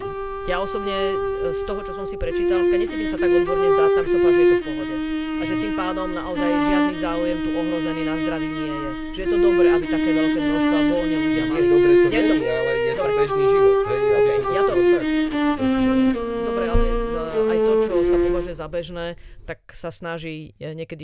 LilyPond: \new Staff \with { instrumentName = "viola" } { \time 4/4 \tempo 4 = 104 g'1 | f'4 dis'8 f'8 g'4 f'4 | dis'2. d'4 | dis'1 |
f'4 dis'4 d'4 dis'4 | f'4 dis'8 ais'4 gis'8 g'4 | gis'4 g'8 f'8 dis'8 d'8 c'4 | ais2 a4 f4 | }